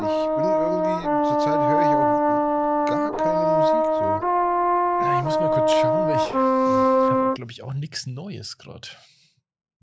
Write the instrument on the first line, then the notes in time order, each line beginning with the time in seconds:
trombone
0.00 D#4
1.02 D4
3.16 D#4
4.21 F4
5.23 D#4
6.31 C4